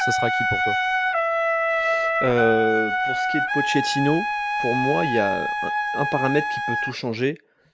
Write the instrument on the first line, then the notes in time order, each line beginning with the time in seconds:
trumpet
0.00 F#5
1.13 E5
2.35 F#5
3.47 G#5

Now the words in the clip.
Ce sera qui pour toi? Pour ce qui est de Pochettino, pour moi, il y a un, paramètre qui peut tout changer.